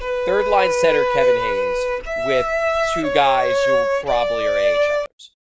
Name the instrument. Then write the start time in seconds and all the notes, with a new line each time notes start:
violin
0.00 B4
2.05 E5
3.03 C#5
4.06 D5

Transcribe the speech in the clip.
third line center Kevin Hayes with two guys who probably are AHLers.